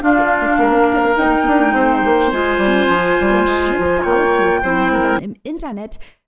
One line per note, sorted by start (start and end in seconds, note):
0.00 1.15 D4
0.00 0.57 D4
0.00 0.59 F4
0.00 1.16 F5
0.57 1.14 A#3
0.57 1.74 A#4
1.15 1.44 D#4
1.15 2.31 D#4
1.15 2.31 G5
1.47 1.73 D4
1.73 2.02 C4
1.73 4.02 C5
2.04 2.32 A#3
2.31 2.57 G#3
2.31 4.62 F4
2.31 4.04 G#5
2.57 2.86 G3
2.88 3.16 F3
3.20 3.45 G3
3.45 3.74 G#3
3.78 4.04 F3
4.02 4.62 A#3
4.02 4.59 C#5
4.02 5.19 G5
4.62 5.19 C4
4.62 5.19 E4
4.62 4.91 C5
4.92 5.19 A#4